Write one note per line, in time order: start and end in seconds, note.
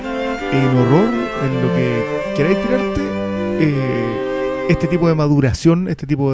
0.00 0.39 A3
0.00 0.37 C4
0.00 0.38 C5
0.00 0.75 F5
0.39 0.76 B3
0.39 0.75 D4
0.39 1.11 G4
0.75 1.13 C4
0.75 1.10 E4
0.75 1.49 E5
1.10 1.51 A3
1.10 1.29 F4
1.10 2.97 C5
1.31 1.48 G4
1.48 1.86 F3
1.48 2.22 A4
1.48 3.72 D5
1.86 2.23 D3
2.22 2.95 G3
2.22 3.33 G4
2.95 3.69 G2
2.95 3.69 B4
3.35 3.71 F4
3.69 5.20 C3
3.69 5.19 D#4
3.69 5.17 G4
3.69 5.21 C5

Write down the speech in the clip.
en horror, en lo que queráis tirarte, eh, este tipo de maduración, este tipo